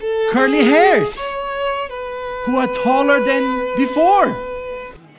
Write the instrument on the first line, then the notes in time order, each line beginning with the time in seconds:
violin
0.00 A4
0.37 G#4
1.16 C#5
1.89 B4